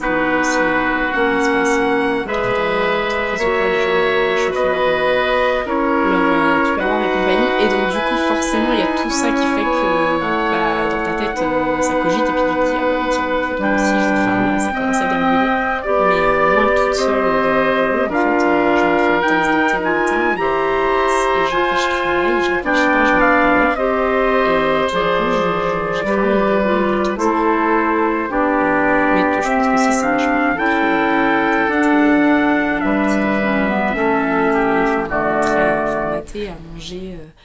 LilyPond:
<<
  \new Staff \with { instrumentName = "trumpet" } { \time 4/4 \tempo 4 = 53 b'4 fis''4 e''2 | dis''4 cis''4 fis''4 gis''4~ | gis''4 fis''2. | g''2 d''4 dis''4 |
f''4 g''8 gis''8 ais''4 gis''4 | g''8 f''8 dis''4 d''2 | c''4 d''4 e''8 f''8 g''4 | fis''4 e''2 d''4 | }
  \new Staff \with { instrumentName = "oboe" } { \time 4/4 fis'2 b'4 cis''4 | b'4 ais'4 b'2 | cis''2 b'2~ | b'4 dis''4 d''4 c''4 |
ais'2 c''2 | d''4 c''2 b'4 | a'4 g'2 a'4~ | a'4 b'4 a'8 g'8 fis'4 | }
  \new Staff \with { instrumentName = "clarinet" } { \time 4/4 dis'4 cis'4 gis'4 fis'4~ | fis'4 e'4 fis'4 e'4~ | e'2 dis'2 | d'4 c'4 g'2 |
f'4 dis'8 f'8 g'4 f'4 | d'4 g'4 gis'4 g'8 f'8 | e'4 d'4 c'8 d'8 e'4 | d'4. cis'16 b16 cis'4 a4 | }
  \new Staff \with { instrumentName = "bassoon" } { \time 4/4 b4 ais4 gis4 ais4 | b4 cis'4 dis'4 e'8 dis'8 | cis'8 b8 a4 b2 | g4 c'4 b4 c'4 |
d'4 dis'4 e'4 f'4 | b4 c'4 f4 g4 | a4 b4 c'4 cis'4 | d'4 g4 a4 d4 | }
>>